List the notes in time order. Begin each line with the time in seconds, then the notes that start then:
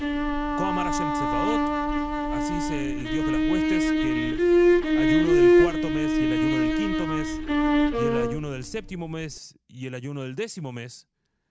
0.00 D4
3.04 D#4
4.38 F4
4.83 D#4
5.26 F4
5.69 D#4
7.48 D4
7.92 A#3